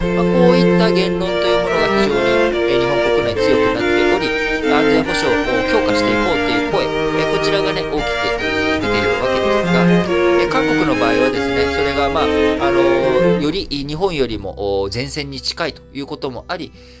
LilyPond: <<
  \new Staff \with { instrumentName = "violin" } { \time 4/4 \tempo 4 = 143 c''2. d''4 | e''4 f''4 d''2 | c''4 f''4 g''4 f''4 | g''2 f''2 |
dis''2. f''4 | g''4 f''4 dis''4 f''8 dis''8 | cis''4 fis''4 gis''4 f''4~ | f''4 dis''4 cis''4 c''4 | }
  \new Staff \with { instrumentName = "violin" } { \time 4/4 a'2. ais'4~ | ais'4 c''4 ais'2 | a'4 ais'2 a'4 | ais'4 c''2 ais'4~ |
ais'2. d''4 | dis''4 c''2. | ais'2 gis'2~ | gis'4 a'4 ais'4. a'8 | }
  \new Staff \with { instrumentName = "viola" } { \time 4/4 f'1 | g'4 f'2. | dis'4 f'4 dis'4 c'4 | d'4 dis'2 d'4 |
g'2. ais'4~ | ais'4 gis'4 g'4 gis'4 | f'4 dis'2 cis'4~ | cis'4 dis'4 f'4 fis'8 f'16 dis'16 | }
  \new Staff \with { instrumentName = "cello" } { \time 4/4 f2. ais4 | a8 g8 a4 ais2 | c'4 d'4 dis'2 | d'4 c'8 ais8 gis4 ais4 |
dis2. ais4 | dis'4 gis8 ais8 c'8 gis8 f4 | ais4 dis4 c'4 cis'4~ | cis'4 c'4 ais4 dis8 f8 | }
>>